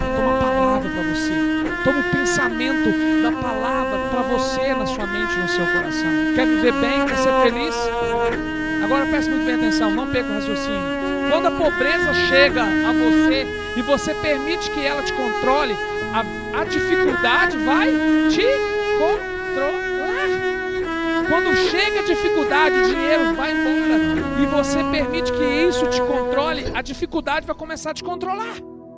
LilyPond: \new Staff \with { instrumentName = "cello" } { \time 4/4 \tempo 4 = 72 c'4 dis'4 f'4 dis'4 | c'2 f'4 dis'4 | cis'8 c'8 ais4 dis'2 | cis'2 f'4 dis'4 |
gis'1 | fis'8 f'8 dis'4 gis'4 fis'4~ | fis'4 e'8 fis'8 gis'4 fis'8 e'8 | dis'4 cis'4 b2 | }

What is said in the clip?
Toma a palavra para você. Toma o pensamento da palavra para você na sua mente, no seu coração. Quer viver bem? Quer ser feliz? Agora preste muito bem atenção, não perca o raciocínio. Quando a pobreza chega a você e você permite que ela te controle, a, a dificuldade vai te controlar. Quando chega a dificuldade, o dinheiro vai embora e você permite que isso te controle, a dificuldade vai começar a te controlar.